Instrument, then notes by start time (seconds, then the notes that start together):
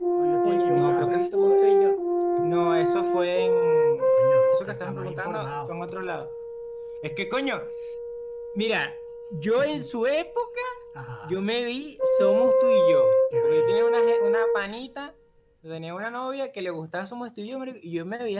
horn
0.00 F4
1.31 G4
1.97 F4
3.35 A#4
3.98 C5
4.64 A#4
11.99 C5
13.32 A#4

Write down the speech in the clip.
O yo estoy Coño, No, creo que somos tú y yo. No, eso fue en... Coño, Eso Roja, que estás está más preguntando informado. fue en otro lado. Es que, coño, mira, yo en su época, Ajá. yo me vi Somos tú y yo. Qué Porque yo tenía una, una panita, tenía una novia que le gustaba Somos tú y yo, marico, y yo me veía